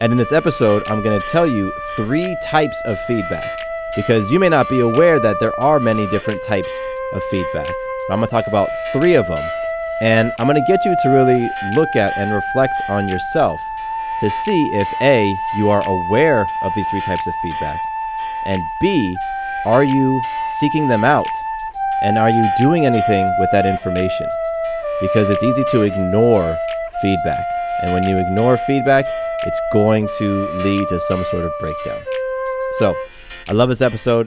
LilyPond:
\new Staff \with { instrumentName = "flute" } { \time 4/4 \tempo 4 = 58 d''2 e''2 | d''2 c''2 | e''2 f''4 g''4~ | g''4 a''2.~ |
a''2~ a''8 g''8 a''4~ | a''4 g''4 f''4 e''4 | d''4 e''4 f''2 | e''4 d''2 c''4 | }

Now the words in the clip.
And in this episode, I'm going to tell you three types of feedback because you may not be aware that there are many different types of feedback. But I'm going to talk about three of them and I'm going to get you to really look at and reflect on yourself to see if A, you are aware of these three types of feedback, and B, are you seeking them out? And are you doing anything with that information? Because it's easy to ignore feedback. And when you ignore feedback, it's going to lead to some sort of breakdown. So, I love this episode.